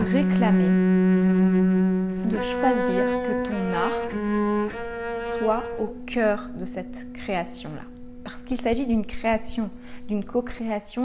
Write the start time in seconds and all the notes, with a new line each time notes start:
0.00 F#3
2.36 B3
3.51 A#3
4.12 G#3
4.72 A#3
5.89 B3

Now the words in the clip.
réclamer, de choisir que ton art soit au cœur de cette création-là. Parce qu'il s'agit d'une création, d'une co-création